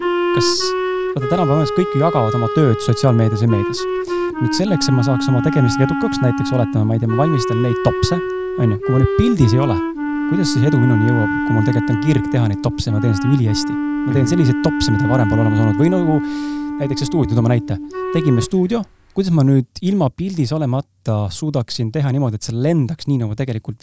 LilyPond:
\new Staff \with { instrumentName = "clarinet" } { \time 4/4 \tempo 4 = 104 f'4 fis'4 gis'2~ | gis'2 f'8 fis'8 f'8 dis'8 | cis'1~ | cis'16 fis'2. g'8.~ |
g'16 e'4 d'2~ d'8.~ | d'2~ d'16 cis'4 d'8.~ | d'1~ | d'2. fis'4 | }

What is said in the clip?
kas vaata tänapäeval kõik ju jagavad oma tööd sotsiaalmeedias ja meedias. nüüd selleks, et ma saaks oma tegemistega edukaks, näiteks oletame, ma ei tea, ma valmistan neid topse, onju, kui ma nüüd pildis ei ole kuidas siis edu minuni jõuab, kui mul tegelikult on kirg teha neid topse, ma teen seda ülihästi. ma teen mhm. selliseid topse, mida varem pole olemas olnud või nagu näiteks see stuudio, toome näite. tegime stuudio, kuidas ma nüüd ilma pildis olemata suudaksin teha niimoodi, et see lendaks nii, nagu tegelikult